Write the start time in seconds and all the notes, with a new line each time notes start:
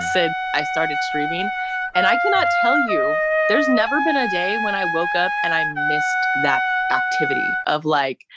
0.00 F#5
1.94 F5
2.87 D#5
3.85 G#5
5.75 F#5